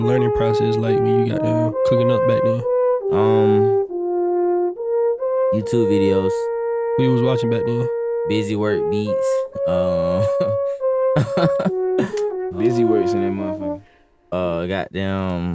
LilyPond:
\new Staff \with { instrumentName = "horn" } { \time 4/4 \tempo 4 = 139 gis'2 g'4 dis'4 | c''2 b'4 g'4~ | g'4 f'2 ais'4 | c''4 ais'2.~ |
ais'1 | gis'4 c''4 cis''2~ | cis''4 c''4 cis''4 fis'4 | gis'8 fis'8 f'2 dis'8 d'8 | }